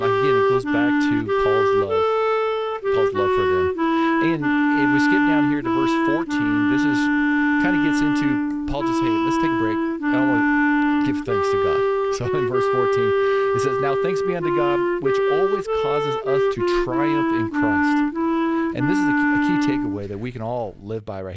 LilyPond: \new Staff \with { instrumentName = "clarinet" } { \time 4/4 \tempo 4 = 96 g'4 d'4 g'4 a'4~ | a'8 g'8 fis'4 e'4 d'4~ | d'4 e'4 d'2~ | d'2 e'2 |
d'2 g'4. fis'8 | g'2. f'4 | g'4 a'4 g'8 f'8 e'4 | d'4 e'4 d'2 | }